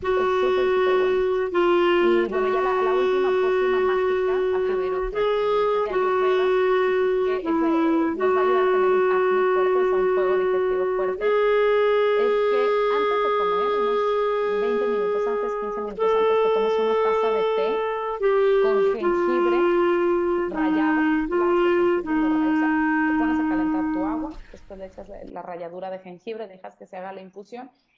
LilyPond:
\new Staff \with { instrumentName = "clarinet" } { \time 4/4 \tempo 4 = 79 fis'2 f'4 fis'4~ | fis'2~ fis'8. gis'4 fis'16~ | fis'4.~ fis'16 e'4 fis'4~ fis'16~ | fis'2~ fis'8. gis'4~ gis'16~ |
gis'1~ | gis'4 a'2. | g'4 f'2 dis'4 | f'4 dis'2. | }